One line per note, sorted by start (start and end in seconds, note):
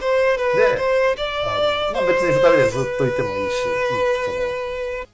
0.00 0.37 C5
0.37 0.76 B4
0.77 1.15 C5
1.17 1.93 D5
1.93 2.71 C5
2.71 5.04 B4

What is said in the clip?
で、あの、まあ別に二人でずっといてもいいし、うん。その、